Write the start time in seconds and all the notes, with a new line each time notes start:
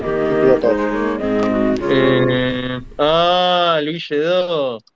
0.00 D#3 A#3 G4 D#5
0.60 G#3 D#4 C5
0.91 A#3 C#5
1.18 G#2 C4 G#4 D#5
1.50 F#4
1.78 C#3 G#3 F4 C#5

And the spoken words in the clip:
Sí, te digo todo eso. Eh, ah, Luis Lledó.